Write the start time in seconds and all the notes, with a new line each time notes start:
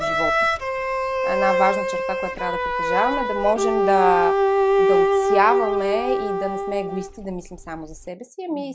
0.00 E5
0.59 C5
2.38 B4
3.55 G4